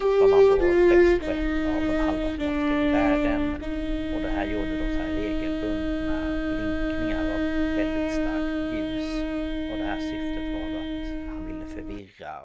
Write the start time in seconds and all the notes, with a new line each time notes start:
0.00 G4
0.59 F4
1.21 D#4
2.38 D4
3.61 D#4